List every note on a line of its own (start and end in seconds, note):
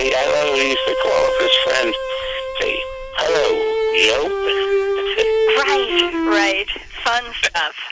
0.00 3.25 C5
3.25 4.19 A4
4.24 5.15 G4
5.15 5.62 A4
5.64 5.88 G4
5.88 6.12 F4
6.12 6.58 E4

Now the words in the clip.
He, I love he used to call up his friend, say, "Hello, Joe." Right, right. Fun stuff.